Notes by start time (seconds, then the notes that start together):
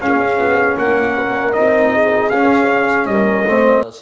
0.00 C#4 G#4 F5
0.37 B3
0.77 A#3 A#4 F#5
1.52 C4 D#4 D#5
1.93 G#4
2.29 C#4 F5
3.06 G3 A#4 D#5
3.46 A3 C4 C5